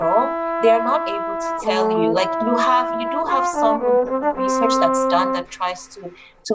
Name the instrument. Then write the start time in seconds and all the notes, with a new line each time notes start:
trombone
0.00 E4
1.62 A3
2.16 E4
3.29 F4
3.54 D4
3.79 B3
4.07 C4
4.20 D4
4.36 C4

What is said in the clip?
all. They're not able to tell you, like you have, you do have some research that's done that tries to to